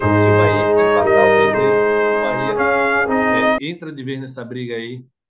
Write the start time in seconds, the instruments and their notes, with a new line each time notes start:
0.00 tuba G#2, trombone D#4, horn G#4, trumpet C5
0.51 tuba G#3
0.75 trumpet C#5
1.02 tuba G3, horn A#4, trumpet D#5
1.51 tuba G#3, horn G#4, trumpet C5
2.55 trombone C#4, tuba C#4, trumpet F5
3.07 tuba C4, trombone D#4, trumpet D#5